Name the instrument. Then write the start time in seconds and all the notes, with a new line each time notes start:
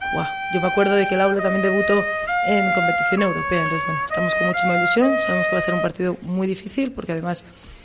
trumpet
0.00 G5
1.37 D#5
2.26 F5
3.17 C#5
4.09 D#5
4.53 F5
5.01 D#5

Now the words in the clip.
yo me acuerdo de que el aula también debutó en competición europea. Entonces, bueno, estamos con muchísima ilusión. Sabemos que va a ser un partido muy difícil porque además